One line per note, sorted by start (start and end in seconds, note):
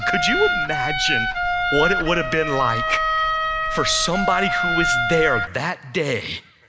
0.00 0.68 F5
0.68 1.34 F#5
1.34 2.02 F5
2.05 4.09 D#5
4.12 5.47 F5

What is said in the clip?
Could you imagine what it would have been like for somebody who was there that day